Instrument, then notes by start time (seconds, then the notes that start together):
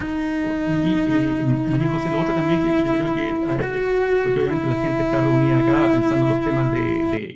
cello
0.00 D#4
1.79 E4
3.61 F#4
4.49 E4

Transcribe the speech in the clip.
Oye, eh, María José, lo otro también que yo creo que, eh, porque obviamente la gente está reunida acá pensando en los temas de, de